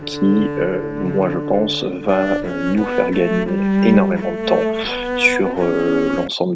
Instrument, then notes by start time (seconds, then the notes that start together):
cello
0.00 D3
2.08 D4
2.48 C#4
2.77 B3
3.14 A3
3.46 G3
4.21 A3
4.86 B3
5.60 C#4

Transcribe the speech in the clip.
qui, moi, je pense, va nous faire gagner énormément de temps sur l'ensemble